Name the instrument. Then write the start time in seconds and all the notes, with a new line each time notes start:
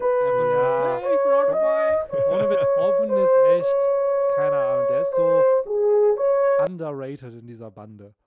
horn
0.00 B4
1.02 C#5
1.52 D#5
2.09 C#5
3.08 C5
3.59 C#5
5.12 C5
5.66 G#4
6.16 C#5